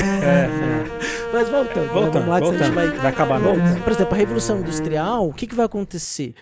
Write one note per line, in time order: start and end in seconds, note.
0.00 0.21 G3
0.24 0.44 F3
0.44 0.86 D#3
0.86 2.53 A#3
2.53 2.74 D#4
2.75 2.96 D4
2.96 3.13 C4
3.13 3.34 A#3
3.34 3.55 G#3
3.55 3.76 F3
3.78 4.20 A#3
4.21 4.63 A#2
4.63 5.05 D#3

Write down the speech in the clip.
É, é. Mas voltando, né? Voltando, vamos lá, que senão a gente voltando. vai. Vai acabar a Voltando. Por exemplo, a Revolução Industrial, o que, que vai acontecer?